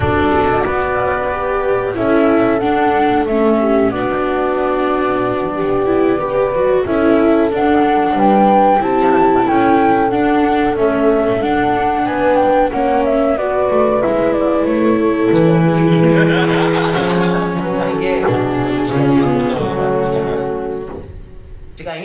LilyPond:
<<
  \new Staff \with { instrumentName = "flute" } { \time 4/4 \tempo 4 = 92 d''2. e''4 | fis''4 e''4 d''2~ | d''2~ d''8 e''4 fis''8~ | fis''8 g''4 a''4 g''4 fis''8~ |
fis''8 e''4 fis''4 gis''8 g''8 fis''8 | e''8 d''4 e''8 d''8 cis''4 b'8~ | b'2 cis''4 b'8 a'8 | gis'2 fis'2 | }
  \new Staff \with { instrumentName = "horn" } { \time 4/4 a'4 b'2 a'4~ | a'4. g'8 fis'2~ | fis'8 g'4 b'4 a'4.~ | a'8 b'4 g'4 a'4.~ |
a'2~ a'8 b'4 cis''8~ | cis''8 b'2~ b'8 a'4 | gis'2. fis'4~ | fis'4 f'4 cis'2 | }
  \new Staff \with { instrumentName = "viola" } { \time 4/4 fis'2 g'4 e'4 | d'4 cis'4 d'2~ | d'4 e'8 g'8 fis'8 e'4 d'8~ | d'4. e'2 d'8~ |
d'8 a4 d'2 cis'8~ | cis'8 fis'4 e'2~ e'8~ | e'2 cis'2 | d'4 cis'8 b8 a2 | }
  \new Staff \with { instrumentName = "double bass" } { \time 4/4 d'4 b2 cis'4 | d'4 a4 b2~ | b2~ b8 cis'4 d'8~ | d'8 g4 c'4 cis'4 d'8~ |
d'8 cis'4 d'4 b4 ais8~ | ais8 b8 a8 gis4 a4 e8~ | e2 f4 fis4 | b,4 cis4 fis2 | }
>>